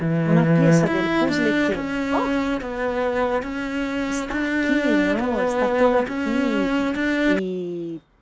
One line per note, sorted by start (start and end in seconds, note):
0.00 0.86 E3
0.86 1.28 E4
1.28 1.72 D4
1.74 2.60 C#4
2.60 3.42 B3
3.42 4.29 C#4
4.31 5.18 D4
5.19 6.06 B3
6.08 6.94 C#4
6.95 7.38 D4